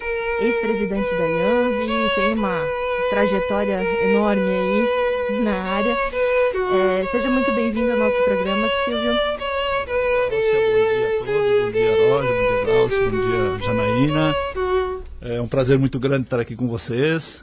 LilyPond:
\new Staff \with { instrumentName = "violin" } { \time 4/4 \tempo 4 = 128 ais'2 b'2 | cis''4 b'2. | ais'4 b'2. | cis''4 b'4 fis'4 cis''4~ |
cis''8 b'4. cis''4 d''4 | cis''4 b'4 a'2 | gis'4 a'4 b'4 a'8 g'8 | fis'4 b'4 cis''4 fis'4 | }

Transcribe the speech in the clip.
ex-presidente da IANV, tem uma trajetória enorme aí na área. É, seja muito bem-vindo ao nosso programa, Silvio. Obrigado, Glaucia. Bom dia a todos. Bom dia, Roger. Bom dia, Glaucia. Bom dia, Janaína. É um prazer muito grande estar aqui com vocês.